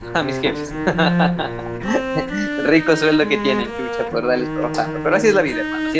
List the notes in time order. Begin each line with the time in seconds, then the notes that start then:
0.00 A#2
0.21 C3
0.50 D3
0.70 D#3
0.94 F3
1.36 A#2
1.83 C4
2.29 D4
2.76 D#4
3.21 G#3
3.65 A#3
4.11 D#3
5.50 D#4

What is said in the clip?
a mis jefes. El rico sueldo que tienen, chucha, por darles trabajando. Pero así es la vida, hermano. Así